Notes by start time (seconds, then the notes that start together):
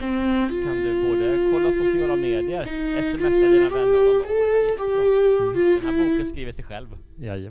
0.00 C4
0.49 F4
2.65 D#4
3.18 F4
3.70 G4
4.24 A4
4.77 G4
5.54 F4
5.81 E4